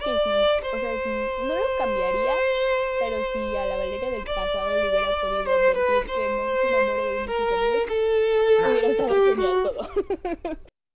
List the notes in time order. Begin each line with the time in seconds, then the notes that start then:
0.00 D5
0.62 C5
4.26 D5
5.45 C5
5.74 B4
6.07 C5
7.26 A#4
7.88 A4
9.07 G4
9.37 F#4